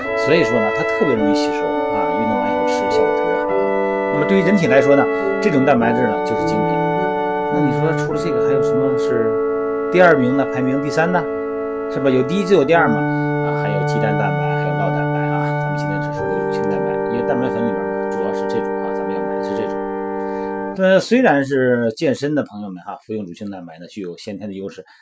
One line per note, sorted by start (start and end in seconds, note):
0.00 1.16 C#4
0.00 1.17 E4
0.00 2.31 A4
0.00 1.15 E5
1.16 4.63 D4
1.16 1.74 D4
1.16 3.47 F#5
1.74 2.30 C#4
2.30 2.88 B3
2.30 4.61 B4
2.90 3.47 A3
3.48 4.62 G3
3.48 5.79 E5
4.62 5.19 A3
4.62 5.78 C#4
4.62 16.14 A4
5.19 5.77 G3
5.78 6.37 F#3
5.78 8.09 D4
5.78 8.09 F#5
6.38 6.95 E3
6.95 7.49 F#3
7.49 8.07 D3
8.09 12.72 A3
8.09 12.72 C#4
8.09 12.71 E5
12.72 16.18 D3
12.72 20.77 D4
12.72 16.15 F#5
16.14 20.77 G3
16.14 20.76 A#4
16.14 20.76 G5